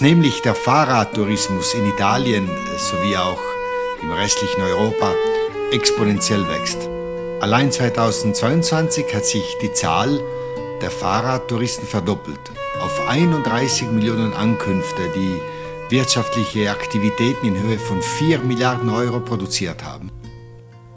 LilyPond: \new Staff \with { instrumentName = "violin" } { \time 4/4 \tempo 4 = 98 ais'2 b'2 | cis''4. b'4 ais'8 b'4 | a'4 gis'4 cis''4 b'4~ | b'1~ |
b'1~ | b'8 cis''4 ais'4 b'4.~ | b'2 cis''4 b'4~ | b'4 ais'4 fis'2 | }